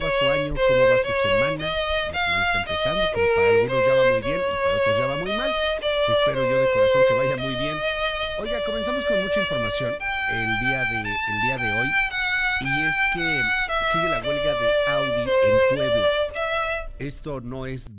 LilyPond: \new Staff \with { instrumentName = "violin" } { \time 4/4 \tempo 4 = 114 cis''4 c''4 cis''4 dis''4 | f''4 dis''4 ais'4 c''4 | cis''2 dis''4 d''4 | c''2 dis''2 |
d''2. g''4~ | g''4 a''4 g''4 fis''4 | g''4 fis''4 e''4 d''4~ | d''4 c''4 d''4 e''4 | }